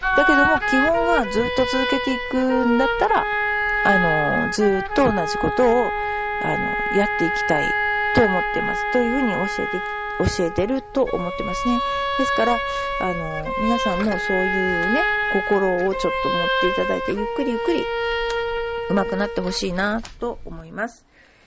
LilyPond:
\new Staff \with { instrumentName = "oboe" } { \time 4/4 \tempo 4 = 98 fis'4 gis'8 ais'8 b'2 | ais'4 gis'2~ gis'8 g'8 | gis'1~ | gis'1~ |
gis'2 cis''2~ | cis''2 c''4 gis'4~ | gis'2 c''2 | ais'1 | }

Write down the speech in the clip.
だけども、基本はずっと続けていくんだったら、あの、ずっと同じことを、あの、やっていきたいと思ってます。というふうに教えて、教えてると思ってますね。ですから、あの、皆さんもそういうね、心をちょっと持っていただいて、ゆっくりゆっくり上手くなってほしいなと思います。